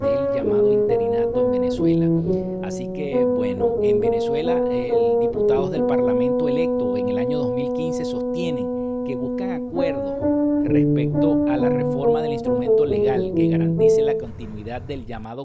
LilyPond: \new Staff \with { instrumentName = "tuba" } { \time 4/4 \tempo 4 = 135 cis'4 gis4 ais4 b4 | e4 fis2 b4 | ais8 gis8 ais4 b4 ais4 | gis8 fis8 b2.~ |
b1~ | b2 cis'4 d'4 | d4 d'4 b4 ais4 | b8 a8 gis8 fis8 e4 a4 | }